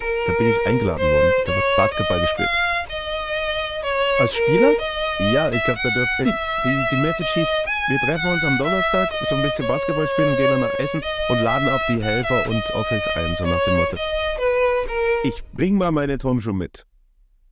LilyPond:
\new Staff \with { instrumentName = "violin" } { \time 4/4 \tempo 4 = 125 ais'2 c''4 cis''4 | dis''4 f''4 dis''2 | cis''4 ais'4 dis''4. e''8 | fis''4 e''2 dis''4 |
gis''4 fis''4 e''4 dis''4 | cis''2. dis''4 | e''4 fis''8 e''8 dis''2 | cis''4 dis''4 b'4 ais'4 | }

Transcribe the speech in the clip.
Da bin ich eingeladen worden. Da wird Basketball gespielt. Als Spieler? Ja, ich glaube, da dürfen. Die, die Message hieß, wir treffen uns am Donnerstag, so ein bisschen Basketball spielen und gehen dann nach Essen und laden auch die Helfer und Office ein, so nach dem Motto. Ich bring mal meine Turnschuhe mit.